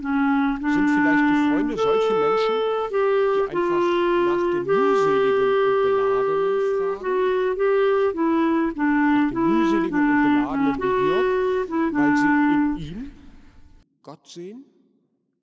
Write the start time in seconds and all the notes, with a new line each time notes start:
0.00 C#4
0.60 D4
1.74 A4
2.90 G4
3.52 F4
4.65 G4
7.00 F#4
7.55 G4
8.13 E4
8.75 D4
9.32 E4
9.89 D4
10.47 C#4
10.78 F#4
11.68 E4
11.91 D4